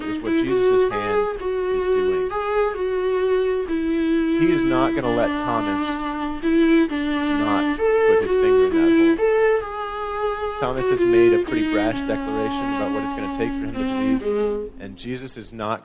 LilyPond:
\new Staff \with { instrumentName = "viola" } { \time 4/4 \tempo 4 = 131 dis'8 e'8 fis'4 gis'4 fis'4~ | fis'4 gis'4 fis'2 | e'2. d'4~ | d'2 e'4 d'4~ |
d'4 a'4 fis'4 e'4 | a'4 gis'2~ gis'8 fis'8 | f'4 dis'4 cis'2~ | cis'2 c'4 gis4 | }